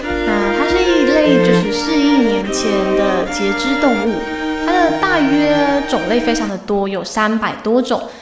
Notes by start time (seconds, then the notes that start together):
0.00 D4 F4 A#4 F5
0.44 D#4
0.83 F4 C5
1.22 F3 D#4 A4
1.61 A#3 D4 A#4
2.43 C4 D#4 G4 D#5
3.25 A#3 D4 A#4 F5
4.06 D#4 G5
4.88 D#3
5.67 D#4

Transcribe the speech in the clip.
那它是一类就是四亿年前的节肢动物，它的大约种类非常的多，有三百多种。